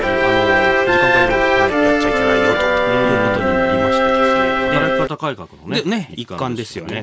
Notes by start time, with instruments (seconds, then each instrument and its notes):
0.00 bassoon E4, cello G4, clarinet C5, oboe G5
0.86 bassoon F4, cello F4, oboe A5
1.29 bassoon E4, cello G4, oboe G5
1.68 bassoon D4, cello A4, clarinet D5, oboe F5
2.11 bassoon C4
2.55 bassoon B3, cello G4
3.39 bassoon C4, clarinet C5, oboe E5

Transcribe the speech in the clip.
あの時間外労働、これ、やっちゃいけないよということになりましてですね、働き方改革のね、ね一環ですよね。